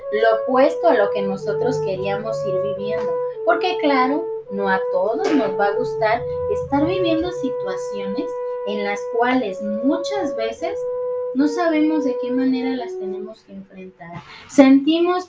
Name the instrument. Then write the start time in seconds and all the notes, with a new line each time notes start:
horn
0.00 C#5
0.58 B4
1.39 A4
1.95 B4
2.21 C#5
2.77 B4
3.33 A4
4.45 B4
5.01 A4
6.12 B4
6.67 C#5
7.23 B4
9.45 C#5
10.58 B4
11.38 A#4
11.68 B4
12.51 A#4
12.77 F#4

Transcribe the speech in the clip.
lo opuesto a lo que nosotros queríamos ir viviendo. Porque claro, no a todos nos va a gustar estar viviendo situaciones en las cuales muchas veces no sabemos de qué manera las tenemos que enfrentar. Sentimos